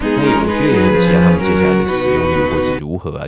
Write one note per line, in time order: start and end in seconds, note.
0.00 0.71 G#3
0.00 0.22 B3
0.00 0.46 D#4
0.00 0.23 G#4
0.22 0.46 C#4
0.22 0.46 A#4
0.47 0.91 D#4
0.47 1.43 G#4
0.47 1.37 B4
0.71 0.92 F#3
0.91 1.39 F3
0.91 1.85 C#4
1.37 1.86 F#3
1.37 2.79 F#4
1.37 1.84 A#4
1.87 2.79 B2
1.87 2.79 D#4
1.87 2.79 B4